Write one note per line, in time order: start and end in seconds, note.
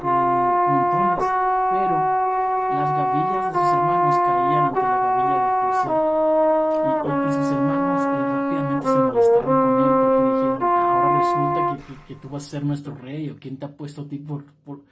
0.00 1.18 F4
1.19 3.53 F#4
3.53 4.71 F4
4.75 5.87 F#4
5.87 7.04 D#4
7.06 8.82 C#4
8.82 9.12 C4
9.12 9.42 A#3
9.42 10.59 C4
10.59 11.77 F4